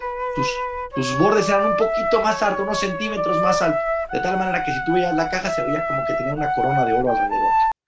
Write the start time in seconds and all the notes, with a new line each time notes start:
0.00 B4
0.91 C#5
1.36 D5
1.80 E5
2.27 C#5
3.16 D5
3.61 E5
4.08 F#5
5.43 E5
6.35 F#5
7.06 G5
7.29 A5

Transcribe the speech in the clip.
Sus, sus bordes eran un poquito más altos, unos centímetros más altos, de tal manera que si tú veías la caja se veía como que tenía una corona de oro alrededor.